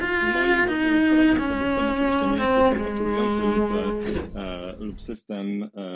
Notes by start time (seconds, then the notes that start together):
0.00 F4
0.67 D#4
1.38 C#4
2.38 C4
2.76 G#3